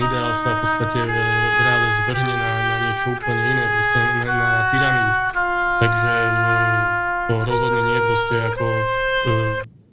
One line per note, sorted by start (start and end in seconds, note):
0.00 1.07 D#4
1.07 2.13 G#4
2.13 3.20 G4
3.21 4.26 G#4
4.26 5.33 F#4
5.33 7.47 F4
7.49 8.56 A#4
8.56 9.63 C5